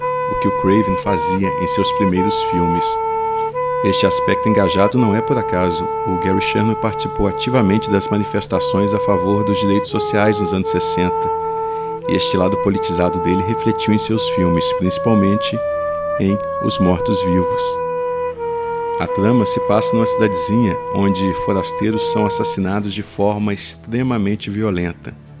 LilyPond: \new Staff \with { instrumentName = "saxophone" } { \time 4/4 \tempo 4 = 85 b'4. ais'8 b'4 a'4~ | a'4 b'2 a'4~ | a'1 | b'2 gis'4 a'4~ |
a'4 b'4 a'2 | b'4 cis''4 d''4 cis''4 | b'2 ais'4 b'4~ | b'2. ais'4 | }